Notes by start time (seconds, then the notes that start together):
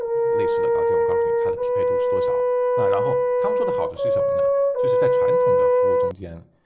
0.00 A#4
1.57 B4
3.96 C#5
4.74 B4